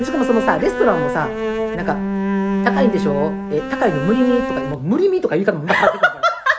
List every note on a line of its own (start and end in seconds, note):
0.00 0.59 C4
0.61 1.19 B3
1.19 1.78 A3
1.78 3.56 G3
3.56 4.74 C4